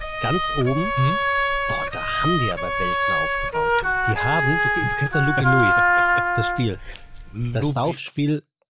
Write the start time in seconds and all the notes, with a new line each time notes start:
0.00 D#5
0.65 C#5
1.91 D#5
2.56 C#5
3.52 A#4
3.83 F#4
4.14 G#4
5.11 F#4
5.42 F4